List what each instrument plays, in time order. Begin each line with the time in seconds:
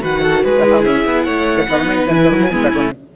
0.00 cello D#3, viola F#4, violin B4 F#5
0.22 violin A4
0.43 cello G#3, violin G#4 B4
0.64 viola E4
0.85 cello C#4, violin E5
1.05 cello B3
1.23 cello A3, violin C#5 F#5
1.68 cello B3, viola D#4, violin B4
2.08 cello E3, viola E4, violin G#5
2.30 cello F#3
2.50 cello G#3, viola B3, violin E4
2.72 cello A3, viola C#4